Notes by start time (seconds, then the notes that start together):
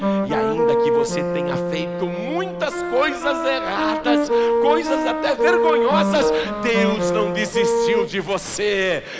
0.00 G3
0.28 A3
0.55 A#3
1.08 F3
2.69 F4
3.20 E4
3.76 D#4
4.04 D4
4.27 A#3
4.83 D#4
5.37 A#3
5.89 G3
6.19 D#3
6.44 G#3
6.73 G3
6.96 F3
7.53 A#3